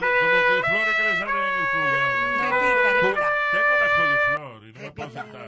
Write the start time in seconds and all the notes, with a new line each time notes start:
0.01 B4
0.62 E5
1.26 C#5
2.50 B4
3.15 D5